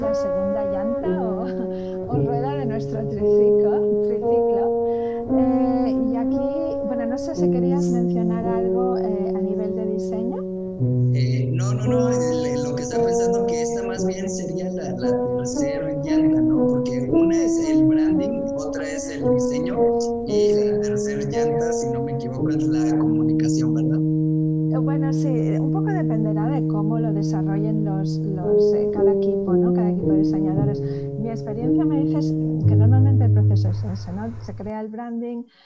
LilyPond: \new Staff \with { instrumentName = "tuba" } { \time 4/4 \tempo 4 = 57 cis'4 fis4 cis4 gis4 | ais4 c'4 cis'4 f4 | fis2~ fis16 b,4 b8.~ | b16 ais4 fis4 b8 cis'8 dis'8 b16~ |
b16 e'8 dis'8 cis'4 b8 ais8 gis8.~ | gis16 ais4 dis2~ dis8.~ | dis2. gis8 g8 | f8 dis8 cis4 dis4 gis,4 | }